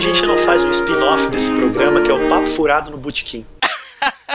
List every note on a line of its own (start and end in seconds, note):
0.00 0.23 F3
0.00 0.88 F4
0.00 0.87 G#4
0.00 0.21 C#5
0.25 0.47 D#3
0.25 0.46 D#5
0.46 0.89 C#3
0.46 1.31 A#4
0.87 1.31 D#3
0.87 1.08 D#4
0.87 1.30 G4
1.08 1.29 C#4
1.31 1.75 G#2
1.31 1.72 C4
1.31 1.76 D#4
1.31 1.74 G#4
1.72 2.17 D3
1.72 2.58 A#3
1.72 2.17 F4
1.72 2.14 A#4
2.14 2.60 D#3
2.14 2.60 D#4
2.14 2.57 G4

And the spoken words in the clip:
gente não faz um spin-off desse programa que é o Papo Furado no Botequim.